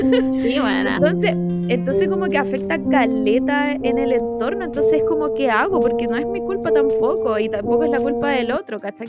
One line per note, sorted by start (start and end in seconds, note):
0.00 0.95 C4
0.95 1.89 F3
1.89 2.84 G3
2.84 3.79 C4
3.82 4.75 A#3
4.75 5.70 A3
5.71 6.65 A#3
6.65 7.61 A3
7.65 8.57 A#3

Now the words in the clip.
Sí, buena. Entonces, entonces como que afecta caleta en el entorno, entonces como ¿qué hago? Porque no es mi culpa tampoco y tampoco es la culpa del otro, ¿cachai?